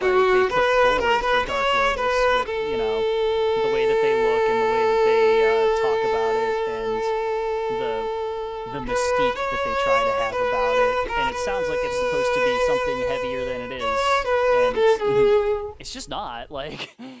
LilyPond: \new Staff \with { instrumentName = "violin" } { \time 4/4 \tempo 4 = 122 fis'4 b'4 ais'8 b'8 cis''4 | b'4 a'2.~ | a'1~ | a'1~ |
a'2 b'4 cis''4~ | cis''4 b'4. ais'8 b'4~ | b'1 | cis''4 b'4 a'8 gis'4. | }